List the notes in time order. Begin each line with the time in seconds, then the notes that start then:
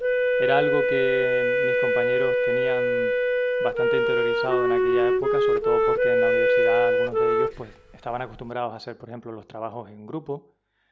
0.00 B4
3.74 A#4
4.47 F#4
5.20 G#4
5.61 A4
5.97 B4
7.11 A4